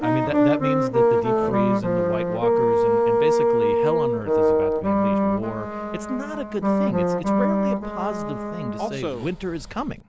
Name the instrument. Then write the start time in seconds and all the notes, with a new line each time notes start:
bassoon
0.00 D#4
0.31 D4
0.59 C4
0.92 A#3
1.22 A3
1.50 G3
1.81 F3
2.39 A#3
4.25 D#3
4.82 G3
5.41 G#3
6.61 G3
6.91 F3
7.23 G3
7.79 G#3